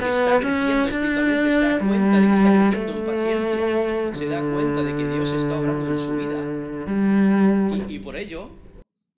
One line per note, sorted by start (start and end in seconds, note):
0.00 0.42 B3
0.42 0.88 C#4
0.91 1.80 D4
1.80 2.72 G3
2.74 4.12 A3
4.14 6.86 D3
6.86 7.79 G3